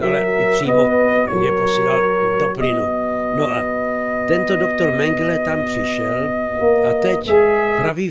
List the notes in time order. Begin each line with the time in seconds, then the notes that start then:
0.00 F#3 F#4 A#4 E5
0.64 B3 B4 D#5
1.27 F#3 A#4 C#5
2.57 B3 B4 D#5
6.60 A#3
7.26 G#3 G#4 E5